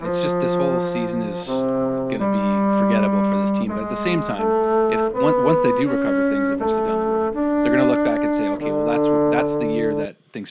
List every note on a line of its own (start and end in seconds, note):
0.00 1.45 F3
1.45 2.19 C3
2.19 3.65 G3
3.68 4.36 G#3
4.36 5.10 A3
5.13 5.84 B3
5.84 6.57 C#4
6.59 7.32 A3
7.33 8.59 D4
8.59 10.05 D3